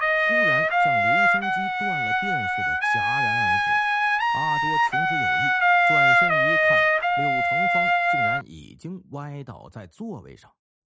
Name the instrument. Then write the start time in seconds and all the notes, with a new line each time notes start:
trumpet
0.00 D#5
0.70 F5
1.41 F#5
2.81 G#5
4.19 A#5
4.92 F#5
5.61 F5
6.29 D#5
7.01 F5